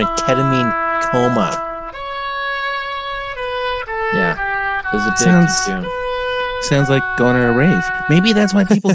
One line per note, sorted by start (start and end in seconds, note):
0.00 1.93 E4
1.93 3.36 C#5
3.36 3.84 B4
3.87 4.35 A4
4.36 4.83 G4
4.83 5.80 F#4
5.82 6.77 B4
6.77 8.71 F#4